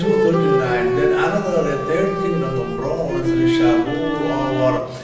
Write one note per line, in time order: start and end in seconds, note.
0.02 0.33 A4
0.33 0.65 G4
0.65 1.29 F#4
1.29 3.06 G4
3.08 3.24 F4
3.24 3.85 E4
3.85 4.80 D4